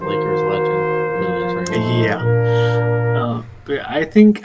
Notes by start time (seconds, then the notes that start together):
0.00 D#3 A#3 F#4 C5
1.10 F3 F4
1.65 A3 D#4
2.17 A#2 A#3 D4 A#4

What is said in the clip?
Lakers legend, Julius Randle. yeah. Uh, but I think